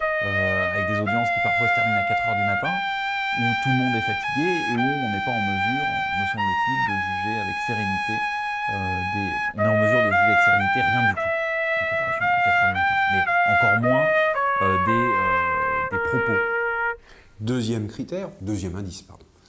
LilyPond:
\new Staff \with { instrumentName = "trumpet" } { \time 4/4 \tempo 4 = 113 dis''2 f''2~ | f''4 g''2. | gis''4 g''2. | ais''4 gis''2.~ |
gis''2 dis''4 f''4 | g''4 e''2 f''4 | g''4 f''4 dis''4 cis''4 | c''2 ais'2 | }